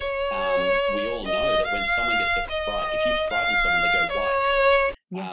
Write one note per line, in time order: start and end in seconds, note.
0.00 1.22 C#5
1.25 1.64 D#5
1.64 2.46 F5
2.49 3.30 D#5
3.30 4.09 F5
4.09 4.91 C#5